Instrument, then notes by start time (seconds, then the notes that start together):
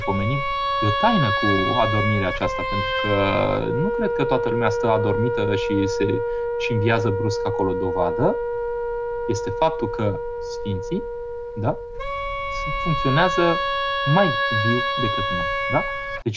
oboe
0.00 C#5
2.40 C5
3.59 A#4
11.98 C#5